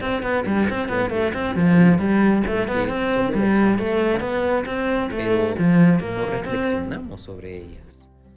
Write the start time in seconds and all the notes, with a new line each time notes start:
0.00 C4
0.22 B3
0.46 G3
0.69 C4
0.88 B3
1.10 A3
1.33 C4
1.55 F3
1.98 G3
2.46 A3
2.67 B3
2.88 C4
3.34 G3
3.78 A3
4.20 B3
4.65 C4
5.11 A3
5.58 F3
5.99 A#3
6.44 C4